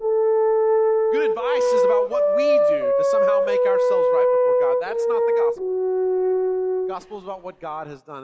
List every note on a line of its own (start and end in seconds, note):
0.00 1.38 A4
1.38 2.08 B4
2.11 2.80 D5
2.80 3.45 C#5
3.45 4.85 B4
4.86 5.56 A#4
5.56 6.96 F#4